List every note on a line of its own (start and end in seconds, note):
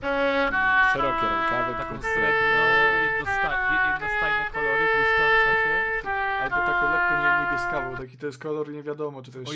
0.02 0.51 C#4
0.51 0.97 F#4
0.97 1.97 E4
2.02 3.24 A4
3.24 3.49 G4
3.49 3.99 F#4
4.00 4.50 G#4
4.53 6.03 A4
6.03 6.50 G4
6.50 8.00 F4